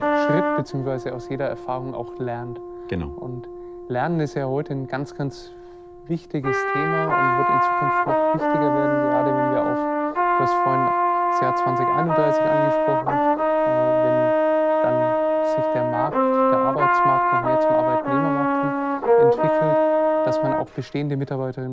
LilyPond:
\new Staff \with { instrumentName = "trombone" } { \time 4/4 \tempo 4 = 93 d'4 f'2.~ | f'1~ | f'2 g'4 f'4~ | f'8 dis'8 d'2~ d'8. f'16~ |
f'2~ f'8. dis'4~ dis'16~ | dis'16 d'8 dis'2.~ dis'16~ | dis'4 c'4 f'4 dis'4 | cis'4. ais8 dis'2 | }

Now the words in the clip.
Schritt beziehungsweise aus jeder Erfahrung auch lernt. Genau. Und Lernen ist ja heute ein ganz, ganz wichtiges Thema und wird in Zukunft noch wichtiger werden, gerade wenn wir auf, du hast vorhin das Jahr 2031 angesprochen, äh, wenn dann sich der Markt, der Arbeitsmarkt noch mehr zum Arbeitnehmermarkt hin entwickelt, dass man auch bestehende Mitarbeiterinnen